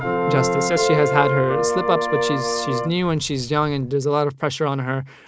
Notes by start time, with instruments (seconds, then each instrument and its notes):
0.00 tuba F3, trombone C4, horn A4, trumpet F5
0.73 tuba A3, trombone F4, horn C5
1.46 tuba A#3, horn A#4, trumpet D5